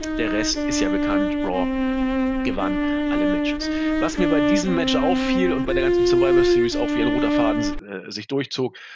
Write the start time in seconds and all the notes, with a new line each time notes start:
0.00 D#4
0.54 D4
1.52 C4
2.59 D4
3.59 D#4
4.16 D4
4.64 C4
5.68 F4
6.71 D4